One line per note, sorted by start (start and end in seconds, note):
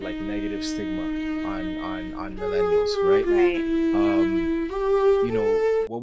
0.01 2.36 D#4
2.37 2.94 G#4
2.94 3.23 G4
3.24 3.53 F4
3.53 4.69 E4
4.69 5.28 G4
5.29 5.87 A4